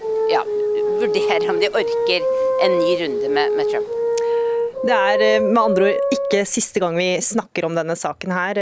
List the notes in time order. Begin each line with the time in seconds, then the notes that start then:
0.00 A4
0.42 G#4
1.74 A#4
2.15 C5
3.03 G#4
3.86 A#4
4.73 C5
5.58 C#5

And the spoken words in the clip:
ja, vurdere om de orker en ny runde med, med Trump. Det er eh, med andre ord ikke siste gang vi snakker om denne saken her.